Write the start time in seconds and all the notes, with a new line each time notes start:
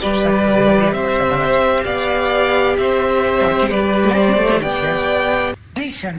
0.00 G3 G4 B4 D5
0.91 C4 C5 E5
1.84 B3 D5 F5
2.77 C4 C5 E5
3.69 G3 B4 D5
4.15 C5
4.37 A3
4.60 B3 D5 G5